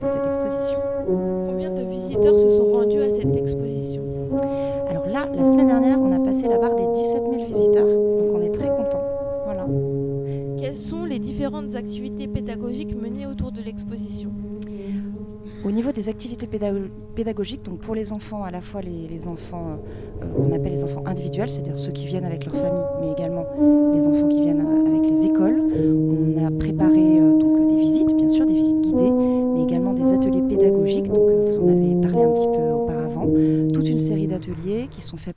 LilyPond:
\new Staff \with { instrumentName = "tuba" } { \time 4/4 \tempo 4 = 56 cis'4 fis4 gis4 cis4 | cis'4 c'4 ais4 gis4 | cis'4 cis4 gis2~ | gis1~ |
gis2. cis4~ | cis4 cis'4 d'4 dis'4 | dis4 dis'2 b4 | c'8 g8 gis8 f8 ais4 dis4 | }